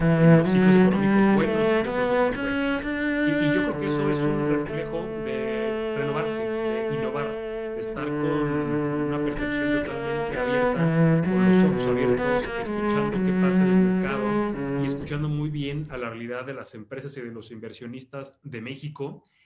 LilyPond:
\new Staff \with { instrumentName = "cello" } { \time 4/4 \tempo 4 = 128 e4 fis4 g4 a4 | b4 cis'4 d'2 | d2 a2~ | a1~ |
a4 d2. | d'4 ais4 b4 e4 | fis4 b,4 b8 ais8 gis4 | fis2 gis4 cis4 | }